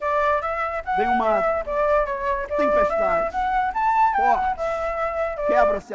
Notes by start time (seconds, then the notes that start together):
0.00 D5
0.41 E5
0.84 F#5
1.22 E5
1.66 D5
2.06 C#5
2.49 D5
2.89 E5
3.31 F#5
3.74 A5
4.13 G5
4.34 F#5
4.56 E5
5.37 D5